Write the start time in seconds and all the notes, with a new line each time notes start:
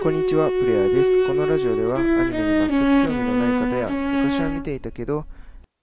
0.00 F#4
1.95 E4
2.31 D#4
2.69 C#4
3.08 B3
3.87 C#4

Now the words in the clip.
こんにちは、プレイヤーです。このラジオではアニメに全く興味のない方や、昔は見ていたけど、